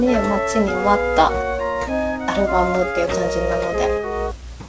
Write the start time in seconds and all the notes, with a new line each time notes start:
0.00 C#4 C#5 E5
0.06 A4
0.66 B3 G#4 B4 F5
1.26 A#3 F#4 C#5 F#5
1.58 F4 A#5
1.85 C4 D#4 D#5 G#5
2.19 F#5
2.47 C#4 F4 F5
2.80 G#4 C#5
3.09 F#3 A#4 D#5
3.70 G#3 G#4 C5
4.03 F#4 A#4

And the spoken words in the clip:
ね待ちに待ったアルバムっていう感じなので。